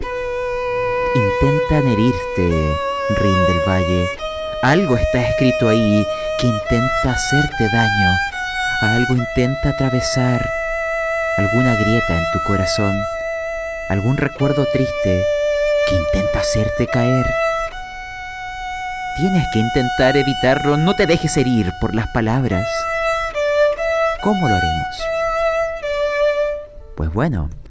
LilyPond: \new Staff \with { instrumentName = "violin" } { \time 4/4 \tempo 4 = 72 b'2. cis''4~ | cis''4 dis''2. | e''8 fis''8 g''4 fis''4 e''4~ | e''1~ |
e''4~ e''16 d''2~ d''8.~ | d''16 e''4 fis''2~ fis''8.~ | fis''2. e''4 | d''8 e''8 fis''4 e''4 d''4 | }